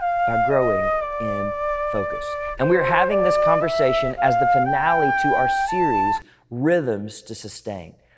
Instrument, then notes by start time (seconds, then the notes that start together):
flute
0.00 F5
0.50 D#5
1.01 D5
2.59 C5
3.09 D5
3.60 E5
4.16 F5
4.64 G5
5.67 A5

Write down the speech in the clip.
By growing in focus. And we are having this conversation as the finale to our series, Rhythms to Sustain.